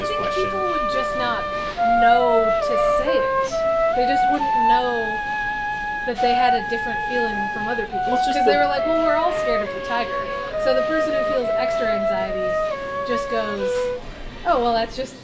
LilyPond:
\new Staff \with { instrumentName = "flute" } { \time 4/4 \tempo 4 = 137 d''1 | f''4 e''4 d''4 c''4 | e''4 fis''4 a''4 gis''4~ | gis''2 fis''4 gis''4~ |
gis''2 fis''2 | e''4 dis''4 cis''2 | dis''2 e''2 | dis''4 cis''2 b'4 | }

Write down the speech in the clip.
this think question. people would just not know to say it. They just wouldn't know that they had a different feeling from other people. Well, because the- they were like, "Well, we're all scared of the tiger." So the person who feels extra anxiety just goes, "Oh, well, that's just